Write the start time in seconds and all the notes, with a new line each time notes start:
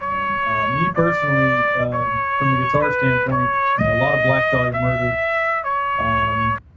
0.00 C#5
0.95 D5
1.92 C#5
2.81 B4
3.31 C#5
3.77 D#5
4.73 E5
5.63 C#5